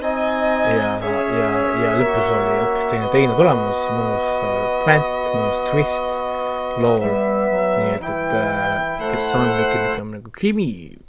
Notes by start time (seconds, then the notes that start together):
0.00 C4 D#4 D#5 G#5
1.01 C#4 G#4 C#5 E5
1.98 A#3
2.04 F#4
3.00 B3 B4 D#5
7.00 G3 B3 E5
7.50 F#3
8.00 E3 E4 G5
8.98 A3 C5 F#5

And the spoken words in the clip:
ja, ja, ja lõpus oli hoopis teine, teine tulemus, mõnus äh, puänt, mõnus twist lool, nii et, et äh, kes on niisugune, niisugune nagu krimi,